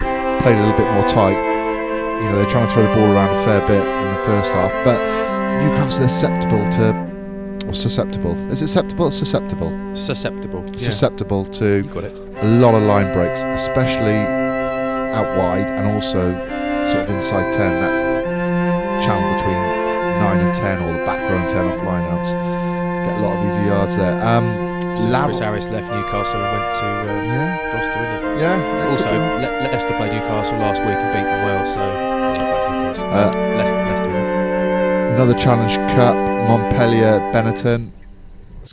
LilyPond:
<<
  \new Staff \with { instrumentName = "violin" } { \time 4/4 \tempo 4 = 51 c''2 d''4 e''4~ | e''4 d''2.~ | d''2~ d''8 e''4.~ | e''2 f''8 g''4 a''8~ |
a''4. g''4 a''4.~ | a''2 f''4 g''4 | f''2 g''4 dis''4 | d''4 c''4 b'2 | }
  \new Staff \with { instrumentName = "flute" } { \time 4/4 g'4 a'8 c''4 b'8 c''4~ | c''4 a'4 g'2~ | g'1~ | g'2~ g'8 c''4.~ |
c''1~ | c''2 d''4 ais'4 | c''4 ais'8 gis'8 g'2 | a'2 g'2 | }
  \new Staff \with { instrumentName = "cello" } { \time 4/4 e'2 g'2 | c'2 b2~ | b2~ b8 c'4.~ | c'2 d'8 e'4 f'8~ |
f'2 e'8 f'4.~ | f'2. dis'4~ | dis'4 d'2 c'4 | a4 d'2. | }
  \new Staff \with { instrumentName = "cello" } { \time 4/4 c'8 b8 a4 g4 c'8 b8 | a8 g8 f4 g2~ | g2~ g8 c4.~ | c4. c'4 c4 f8 |
g8 a8 f8 c'4 f4.~ | f2 ais4 dis'4 | a4 ais4 b4 c'4 | fis2 g2 | }
>>